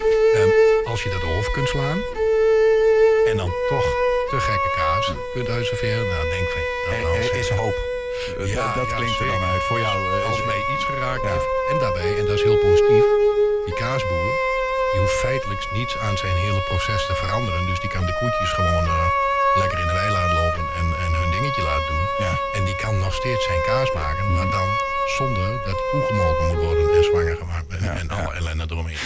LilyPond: \new Staff \with { instrumentName = "viola" } { \time 4/4 \tempo 4 = 70 a'4 b'4. a'4. | b'4 cis''4 b'2~ | b'2 cis''2~ | cis''4 c''4 gis'2 |
c''2 cis''2~ | cis''4 dis''4 cis''4 dis''4 | cis''2. c''4 | cis''2 c''4 gis'4 | }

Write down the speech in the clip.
Ehm, als je dat over kunt slaan... en dan toch te gekke kaas kunt uitserveren... nou, denk van ja, dat Er, er is hoop. Eh, dat klinkt er dan uit. Voor jou. eh, als is- mij iets geraakt heeft. En daarbij, en dat is heel positief, die kaasboer, die hoeft feitelijk niets aan zijn hele proces te veranderen. Dus die kan de koetjes gewoon eh, lekker in de wei laten lopen en, en hun dingetje laten doen. Ja. Mhm. En die kan nog steeds zijn kaas maken, maar dan zonder dat die koe gemolken moet worden en zwanger gemaakt en, Ja, en ja. alle ellende eromheen.